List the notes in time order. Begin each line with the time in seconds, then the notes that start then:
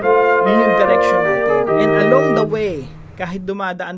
0.00 A3 F4 C5 F5
0.45 D#5
0.84 A#3 D5
1.24 G4 A#4
1.48 G#4
1.66 D#3 G4 D#5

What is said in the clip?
Yun yung direction natin. And along the way, kahit dumadaan